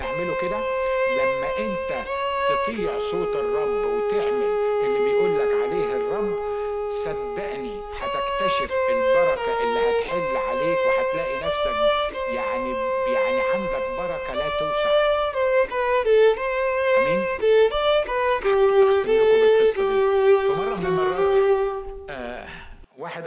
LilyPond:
\new Staff \with { instrumentName = "violin" } { \time 4/4 \tempo 4 = 88 c''2. cis''4 | gis'1~ | gis'2.~ gis'8. cis''16~ | cis''8. c''4 ais'4 c''4~ c''16~ |
c''8. d''4 c''2~ c''16~ | c''4 d''4. c''8 b'8 a'8 | c''4. a'8 d''8 b'8 g'4 | a'4 g'4. fis'8 g'4 | }